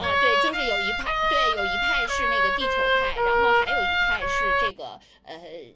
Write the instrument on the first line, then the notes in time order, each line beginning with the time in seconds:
oboe
0.02 C#5
0.52 F5
1.05 D#5
1.56 F5
2.08 C#5
2.59 C5
3.16 A#4
3.65 F5
4.20 C#5